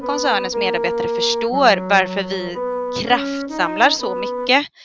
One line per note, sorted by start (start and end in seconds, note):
0.00 0.50 B3
0.51 1.50 A#3
1.50 2.50 F#3
2.52 3.02 B3
3.03 3.49 C#4
3.49 3.99 D#4
3.99 4.48 B3